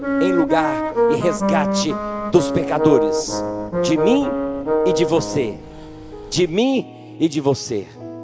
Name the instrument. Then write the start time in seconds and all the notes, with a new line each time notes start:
bassoon
0.00 C#4
0.47 D#4
0.94 A#3
1.19 G#3
1.39 G3
1.88 G#3
2.32 C#3
2.76 D#3
3.27 G#2
3.71 F3
3.95 D#3
4.19 C#3
4.64 D#3
5.11 G#2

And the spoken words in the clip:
em lugar e resgate dos pecadores, de mim e de você, de mim e de você.